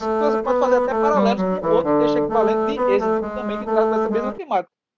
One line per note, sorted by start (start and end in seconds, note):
0.00 0.43 A3
0.44 0.89 B3
0.90 1.13 A3
1.13 1.36 G3
1.36 1.59 F#3
1.62 1.83 E3
1.83 2.28 D3
2.28 2.74 A3
2.76 2.99 B3
2.99 3.20 A3
3.20 3.65 G#3
3.65 4.10 A3
4.10 4.32 G#3